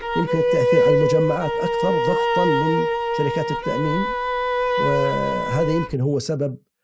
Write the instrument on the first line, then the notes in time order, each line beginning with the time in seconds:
violin
0.00 A#4
0.26 B4
1.39 A#4
3.62 B4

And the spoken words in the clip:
يمكن التأثير على المجمعات أكثر ضغطا من شركات التأمين وهذا يمكن هو سبب